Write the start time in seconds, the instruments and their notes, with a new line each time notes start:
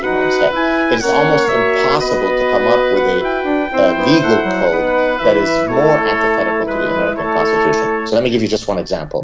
0.00 bassoon D#4, horn F#4, oboe B4, trumpet F#5
0.51 bassoon E4, horn E4, trumpet G#5
1.00 bassoon A#3, horn C#4, oboe C#5, trumpet F#5
1.48 horn F#4, trumpet E5
1.98 bassoon B3, oboe B4, trumpet D#5
2.95 trumpet F#5
3.19 bassoon E4, trumpet G5
3.43 bassoon D4
3.69 bassoon C4, horn E4, oboe C5
3.96 bassoon B3
4.22 bassoon A3, trumpet F#5
4.43 bassoon F#3
4.69 bassoon B3, horn D#4, oboe B4
5.18 bassoon E3, horn E4, trumpet E5
5.67 bassoon A3, oboe A4, trumpet C#5
6.66 bassoon G#3, oboe B4, trumpet B4
7.15 bassoon A3, oboe A4, trumpet C#5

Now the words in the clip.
imam said. It is almost impossible to come up with a legal code that is more antithetical to the American Constitution. So let me give you just one example.